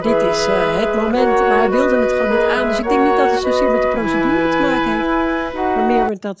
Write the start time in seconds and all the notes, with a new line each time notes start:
0.00 E3 G#4 B4 E5
0.59 G#3
1.11 A#3 F#4 C#5 F#5
1.70 B3 B4 D#5
2.26 A#3 G#4
2.54 G#3 E5
2.82 A#3 F#4 C#5 F#5
3.42 B3 B4 D#5
3.95 E3 E4 G#5
4.96 E4
5.52 D#4 F#4 F#5